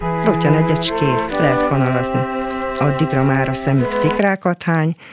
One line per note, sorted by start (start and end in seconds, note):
0.00 0.87 E3
0.00 1.30 E4
0.00 0.85 G#4
0.00 0.85 B4
0.85 1.29 A3
0.85 1.29 A4
0.85 1.28 C5
1.29 1.71 B3
1.29 1.73 D4
1.29 3.77 G4
1.29 1.71 D5
1.71 3.76 C4
1.71 3.77 C4
1.71 4.19 E5
3.77 4.20 G#3
3.77 4.20 B3
3.77 4.20 B4